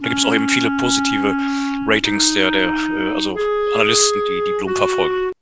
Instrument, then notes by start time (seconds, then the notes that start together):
clarinet
0.00 C#4
2.02 D#4
3.33 G#4
4.65 F#4